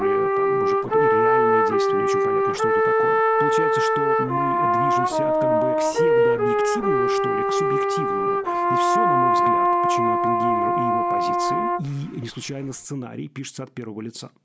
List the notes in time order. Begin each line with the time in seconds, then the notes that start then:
0.00 G4
0.90 A4
1.70 G4
2.58 A4
4.28 F4
5.10 D#4
5.95 A#4
6.37 G#4
6.81 G4
8.45 F4